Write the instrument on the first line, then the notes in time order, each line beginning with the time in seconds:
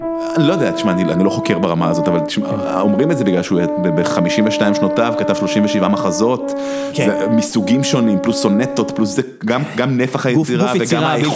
horn
0.00 E4
1.76 D4
2.32 C#4
3.47 D4
6.35 C#4
6.92 D4
7.50 C#4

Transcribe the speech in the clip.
אני לא יודע, תשמע, אני, אני לא חוקר ברמה הזאת, אבל תשמע, אומרים את זה בגלל שהוא ב-52 שנותיו כתב 37 מחזות, כן. זה מסוגים שונים, פלוס סונטות, פלוס זה, גם, גם נפח היצירה גוף וגם יצירה בלתי